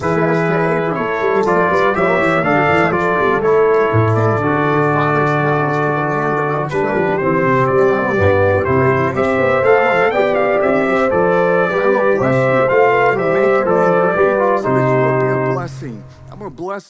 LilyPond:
<<
  \new Staff \with { instrumentName = "trumpet" } { \time 4/4 \tempo 4 = 123 b'2 cis''4 d''4 | e''4 f''4 d''4 cis''4~ | cis''8 d''2.~ d''8~ | d''4.~ d''16 b'4 c''4 d''16~ |
d''4.~ d''16 c''4 e''4 f''16~ | f''8. g''8 f''8 e''4 d''4~ d''16~ | d''4 e''4 f''4 e''4 | d''2 c''2 | }
  \new Staff \with { instrumentName = "horn" } { \time 4/4 gis'2 a'4. b'8 | cis''4 d''4 a'2~ | a'1~ | a'4.~ a'16 g'2~ g'16~ |
g'2~ g'8. c''4~ c''16~ | c''8. d''4. c''4.~ c''16 | b'4 c''4. b'8 c''4~ | c''4 b'4 g'2 | }
  \new Staff \with { instrumentName = "trombone" } { \time 4/4 e'2. f'4 | g'4 a'4 f'4 e'4~ | e'4 fis'2.~ | fis'4.~ fis'16 d'4 c'4~ c'16~ |
c'8. b4 e'4 g'4 a'16~ | a'8. g'2 a'4~ a'16 | g'2 f'4 g'4 | a'4 g'8 f'8 dis'2 | }
  \new Staff \with { instrumentName = "tuba" } { \time 4/4 e2 a8 g8 f8 g8 | f8 e8 d8 e8 f8 g8 a4 | a,4 d2.~ | d4.~ d16 g8 f8 e8 c8 g16~ |
g8. g,4 c4 c'8 b8 a16~ | a8. b4 c'4 f4~ f16 | g4 c4 a4 g4 | f4 g4 c2 | }
>>